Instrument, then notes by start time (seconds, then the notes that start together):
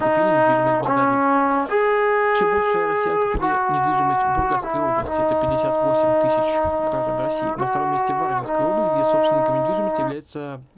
trombone
0.00 D#4
0.86 C#4
1.69 G#4
3.40 F#4
4.62 E4
5.05 D#4
7.58 F#4
8.43 D#4